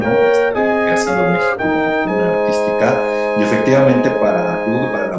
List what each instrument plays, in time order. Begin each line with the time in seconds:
0.00 tuba A#3, trombone A#4, horn C#5, trumpet G5
0.53 tuba C4, trombone G#4, horn D#5, trumpet G#5
1.05 tuba C#4, horn C#5, trumpet F5
1.32 horn C5
1.57 trombone D#4, tuba D#4, horn A#4, trumpet G5
2.07 tuba G#3, horn C5, trumpet G#5